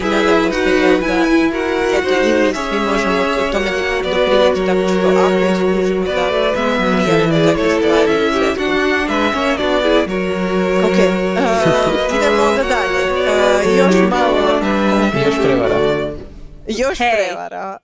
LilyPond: <<
  \new Staff \with { instrumentName = "violin" } { \time 4/4 \tempo 4 = 119 e''4 fis''4 gis''4 fis''4~ | fis''4 e''2 fis''4 | d''4 cis''2. | d''4 e''4. d''8 cis''8 d''8 |
e''4 fis''4 e''4 d''4 | cis''2. dis''4 | e''4 fis''4 d''4 cis''4 | d''4 e''2 d''4 | }
  \new Staff \with { instrumentName = "violin" } { \time 4/4 b'2. ais'4 | c''4 cis''2. | b'4 ais'2. | b'2 a'8 gis'8 a'4~ |
a'8 g'8 fis'4 b'8 cis''8 fis'8 gis'8 | ais'2. b'4~ | b'4 cis''4. b'8 a'8 g'8 | fis'4 b'4 a'8 g'8 fis'4 | }
  \new Staff \with { instrumentName = "viola" } { \time 4/4 gis'4 fis'4 e'4 fis'4~ | fis'4 gis'2 fis'4~ | fis'1~ | fis'4 b4 e'2~ |
e'4 d'4. cis'8 d'8 e'8 | fis'1 | gis'4 fis'2~ fis'8 e'8 | d'2 cis'4 a4 | }
  \new Staff \with { instrumentName = "cello" } { \time 4/4 e'4 dis'4 e'2 | dis'4 cis'2 ais4 | b4 fis2. | b8 a8 gis8 fis8 e4 a8 b8 |
cis'4 d'4 gis8 ais8 b4 | fis2. b8 ais8 | gis4 ais4 b4 fis4 | b8 a8 g4 a4 d4 | }
>>